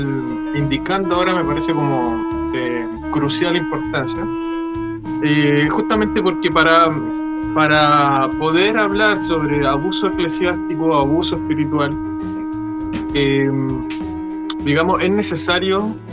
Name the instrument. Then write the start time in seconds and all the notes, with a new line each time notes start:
clarinet
0.00 D#4
1.00 E4
2.99 D#4
3.99 E4
4.99 D#4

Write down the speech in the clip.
indicando ahora me parece como de crucial importancia, eh, justamente porque para, para poder hablar sobre abuso eclesiástico, abuso espiritual, em, digamos, es necesario